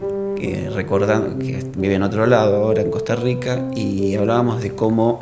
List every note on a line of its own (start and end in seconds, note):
0.00 0.43 G3
0.45 0.89 F#3
0.90 1.32 G3
1.32 1.76 C3
1.77 2.21 F#3
2.22 2.66 G3
2.66 3.07 A3
3.07 3.51 B3
3.51 3.95 C4
3.97 4.86 G3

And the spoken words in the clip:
que recordando que vive en otro lado ahora en Costa Rica y hablábamos de cómo